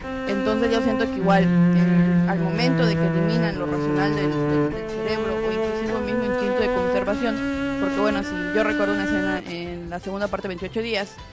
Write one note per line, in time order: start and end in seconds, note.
0.02 1.19 C4
1.19 2.35 F3
2.35 3.53 E3
3.53 4.71 D3
4.71 5.89 A3
5.90 7.06 B3
7.06 8.22 C#4
8.22 9.40 D4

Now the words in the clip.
Entonces yo siento que igual eh, al momento de que eliminan lo racional del, del- del cerebro o inclusive el mismo instinto de conservación, porque bueno, si yo recuerdo una escena en la segunda parte de 28 días,